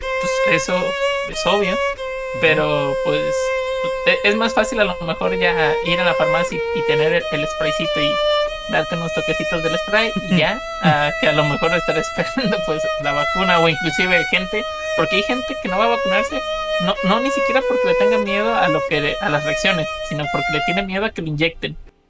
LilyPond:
\new Staff \with { instrumentName = "violin" } { \time 4/4 \tempo 4 = 92 c''4 cis''4 dis''8 cis''8 c''4~ | c''1 | ais'4 c''4 ais'4 dis''4 | d''4 dis''2. |
e''2. dis''4 | e''4 fis''4 dis''2 | cis''4 dis''4 cis''4 b'4 | cis''4 dis''2 f''4 | }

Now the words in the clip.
pues eso es obvio, pero pues es más fácil a lo mejor ya ir a la farmacia y, y tener el, el spraycito y darte unos toquecitos del spray y ya, a que a lo mejor estar esperando pues la vacuna o inclusive gente, porque hay gente que no va a vacunarse, no, no ni siquiera porque le tenga miedo a lo que a las reacciones, sino porque le tiene miedo a que lo inyecten.